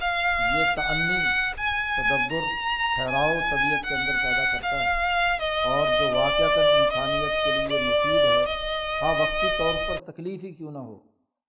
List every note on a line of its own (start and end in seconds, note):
0.00 0.76 F5
0.76 1.53 F#5
1.57 2.29 G#5
2.29 3.06 A#5
3.07 3.83 G#5
3.83 4.60 F#5
4.62 5.39 F5
5.39 6.14 D#5
6.14 6.90 D5
6.90 7.67 D#5
7.69 8.45 D5
8.45 9.99 D#5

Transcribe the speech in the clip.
یہ تعنی تدبر، ٹھہراؤ طبیعت کے اندر پیدا کرتا ہے اور جو واقعتاً انسانیت کے لیے مفید ہے، خواہ وقتی طور پر تکلیف ہی کیوں نہ ہو۔